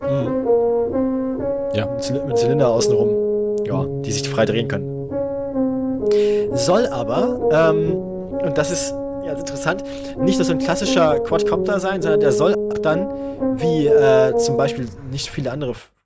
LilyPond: \new Staff \with { instrumentName = "tuba" } { \time 4/4 \tempo 4 = 130 cis'8 c'8 ais4 c'4 cis'4~ | cis'4 ais4 gis2 | cis2. cis'4 | c'4 gis4 cis'4. b8 |
ais8 gis8 fis4 cis'2~ | cis'2 c'4 cis'8 c'8 | ais8 gis8 fis4 gis2 | cis'4 c'8 ais8 a4 ais4 | }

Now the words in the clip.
Mhm. ein Zyl- ein Zylinder außenrum, ja, die sich frei drehen können. Soll aber, ähm, und das ist ja interessant, nicht nur so ein klassischer Quadcopter sein, sondern der soll auch dann, wie äh, zum Beispiel nicht viele andere